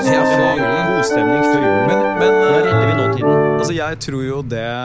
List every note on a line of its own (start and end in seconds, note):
0.00 0.53 C4
0.00 0.58 D#4
0.00 0.56 C5
0.00 0.56 A5
0.56 1.08 C#4
0.56 1.10 E4
0.56 0.82 A#4
0.56 1.08 G5
0.82 1.61 A4
1.08 1.59 D4
1.08 2.68 D4
1.08 1.61 F#5
1.59 2.12 G3
1.59 2.12 B4
1.59 1.88 G5
1.88 2.01 F#5
2.03 2.15 G5
2.12 2.69 A3
2.12 2.91 A4
2.12 2.64 F#5
2.64 3.20 C#4
2.64 3.16 E5
2.70 3.18 A2
2.94 3.19 G4
3.18 3.71 D3
3.18 3.72 A3
3.18 3.72 F#4
3.18 3.72 D5